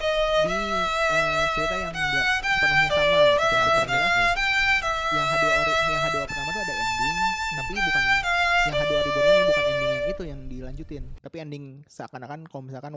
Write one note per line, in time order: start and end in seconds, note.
0.00 0.48 D#5
0.48 1.93 E5
1.93 2.42 F#5
2.43 2.90 G5
2.90 3.38 D5
3.38 3.86 E5
3.87 4.35 F5
4.35 4.81 G5
4.81 6.27 E5
6.28 7.73 A5
7.75 8.23 G5
8.23 8.71 F5
8.71 10.17 D5